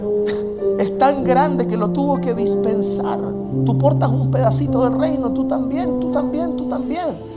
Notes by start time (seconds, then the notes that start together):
0.00 G#3
0.60 G3
1.21 F3
2.35 G3
3.50 C3
4.66 C4
5.80 B3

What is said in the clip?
Es tan grande que lo tuvo que dispensar. Tú portas un pedacito del reino, tú también, tú también, tú también.